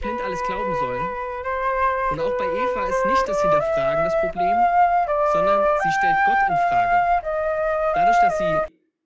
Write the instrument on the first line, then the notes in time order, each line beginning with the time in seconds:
flute
0.01 B4
1.43 C5
2.17 B4
2.89 C5
3.26 D5
3.59 E5
4.35 F5
5.07 D5
5.79 G5
6.48 F5
7.22 D#5
7.93 F5
8.29 D#5